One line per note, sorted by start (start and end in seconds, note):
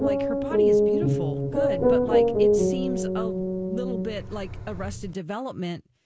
0.00 0.51 C#4
0.51 1.02 G#3
1.02 1.53 C#3
1.53 1.79 C#4
1.81 2.07 B3
2.10 2.34 A#3
2.34 2.57 G#3
2.57 4.11 F#3